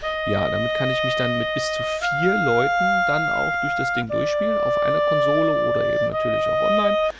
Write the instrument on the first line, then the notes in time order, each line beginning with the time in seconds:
clarinet
0.01 D#5
2.00 F5
4.09 D5
6.11 D#5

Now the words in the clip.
ja, damit kann ich mich dann mit bis zu vier Leuten dann auch durch das Ding durchspielen, auf einer Konsole oder eben natürlich auch online